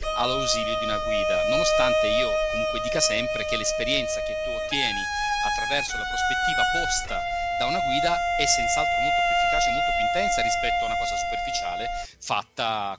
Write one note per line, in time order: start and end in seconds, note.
0.02 4.71 D#5
4.71 5.88 G#5
5.89 7.06 F#5
7.08 12.05 F5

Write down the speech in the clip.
all'ausilio di una guida, nonostante io comunque dica sempre che l'esperienza che tu ottieni attraverso la prospettiva posta da una guida è senz'altro molto più efficace, molto più intensa rispetto a una cosa superficiale fatta